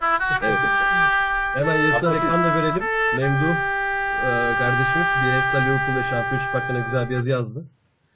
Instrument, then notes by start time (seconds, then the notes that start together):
oboe
0.01 E4
0.19 F#4
0.40 G4
1.62 A4
2.03 E4
2.79 A4
3.20 G4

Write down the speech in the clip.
Evet. Hemen yazısına reklam da verelim. Memduh e, kardeşimiz Bielsa Liverpool ve Şampiyonşip hakkında güzel bir yazı yazdı.